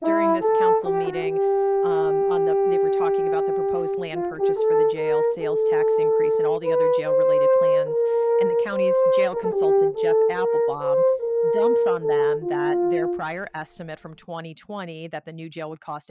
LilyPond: \new Staff \with { instrumentName = "horn" } { \time 4/4 \tempo 4 = 145 e'4 a'4 g'8 fis'8 g'4~ | g'1~ | g'2 f'8 g'8 a'4 | ais'4 a'2. |
b'4 c''2 ais'4~ | ais'4 c''4. ais'16 a'16 g'4 | a'4 ais'4 c''4 ais'4~ | ais'4 a'4 f'2 | }